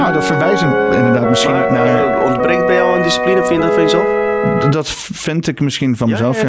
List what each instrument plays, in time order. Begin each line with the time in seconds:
0.00 tuba F#3, trombone C#4, horn A#4, trumpet F#5
0.62 tuba G#3, horn C5
1.18 tuba A#3, trombone F#4, horn C#5, trumpet E5
2.36 tuba B3, horn B4, trumpet D#5
3.55 tuba G#3, trombone G#4, trumpet E5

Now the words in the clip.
Nou, dat verwijzen inderdaad misschien maar, naar... Uh, ontbreekt bij jou aan discipline? Vind je dat van jezelf? Dat vind ik misschien van mezelf, ja.